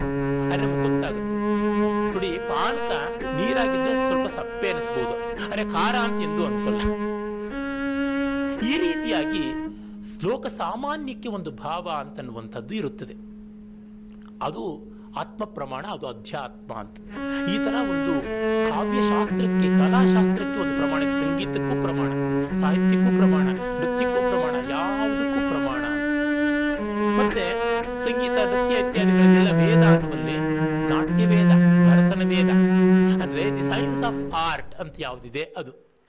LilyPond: \new Staff \with { instrumentName = "cello" } { \time 4/4 \tempo 4 = 56 cis4 gis4 ais4 c'4 | ais4 gis2 cis'4 | dis'4 gis2.~ | gis1 |
cis'4 a8 gis8 fis4 cis'4 | cis4 fis4 b4 cis'4 | d'4 gis8 ais8 b4 fis8 e8 | dis4 f4 fis4 cis4 | }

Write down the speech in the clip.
ಆದರೆ ನಮಗೆ ಗೊತ್ತಾಗುತ್ತೆ. ನೋಡಿ, ಪಾನಕ ನೀರಾಗಿದ್ದರೆ ಸ್ವಲ್ಪ ಸಪ್ಪೆ ಅನಿಸ್ಬೋದು. ಅರೆ ಖಾರ ಅಂತ ಎಂದೂ ಅನಿಸೋಲ್ಲ. ಈ ರೀತಿಯಾಗಿ ಶ್ಲೋಕ ಸಾಮಾನ್ಯಕ್ಕೆ ಒಂದು ಭಾವ ಅಂತನ್ನುವಂಥದ್ದು ಇರುತ್ತದೆ. ಅದು ಆತ್ಮ ಪ್ರಮಾಣ, ಅದು ಅಧ್ಯಾತ್ಮ ಅಂತ. ಈ ಥರ ಒಂದು ಕಾವ್ಯಶಾಸ್ತ್ರಕ್ಕೆ, ಕಲಾಶಾಸ್ತ್ರಕ್ಕೆ ಒಂದು ಪ್ರಮಾಣ ಇದು. ಸಂಗೀತಕ್ಕೂ ಪ್ರಮಾಣ, ಸಾಹಿತ್ಯಕ್ಕೂ ಪ್ರಮಾಣ, ನೃತ್ಯಕ್ಕೂ ಪ್ರಮಾಣ, ಯಾವುದಕ್ಕೂ ಪ್ರಮಾಣ ಅಂತ. ಮತ್ತೆ ಸಂಗೀತ, ನೃತ್ಯ ಇತ್ಯಾದಿಗಳಿಗೆಲ್ಲ ವೇದ ಅನ್ನುವಲ್ಲಿ ನಾಟ್ಯವೇದ ಭರತನ ವೇದ ಅಂದರೆ ದಿ ಸೈನ್ಸ್ ಆಫ್ ಆರ್ಟ್ ಅಂತ ಯಾವುದಿದೆ ಅದು.